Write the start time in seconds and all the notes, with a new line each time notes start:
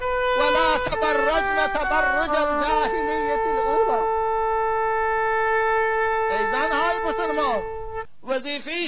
0.00 B4
0.93 A4
1.32 G4
1.82 F#4
2.26 D4
2.67 A4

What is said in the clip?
ولا تبرجن تبرج الجاهلیت الاولا ای زنهای مسلمان وظیفه